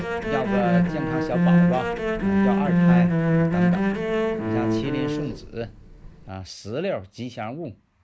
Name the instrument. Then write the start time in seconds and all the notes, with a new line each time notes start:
cello
0.00 A#3
0.23 A3
0.45 G3
0.64 F3
0.87 D#3
1.32 F3
1.74 A#3
1.97 A3
2.21 G3
2.66 F3
3.09 E3
3.51 F3
3.75 G3
3.95 A3
4.39 A2
4.85 D3